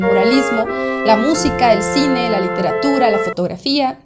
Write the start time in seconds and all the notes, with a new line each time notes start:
0.00 A#3 A#4 C#5 F5
0.32 G#4
0.64 C4 G4 C5 E5
1.33 F3 A4 F5
2.68 A3 E5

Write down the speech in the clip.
muralismo, la música, el cine, la literatura, la fotografía,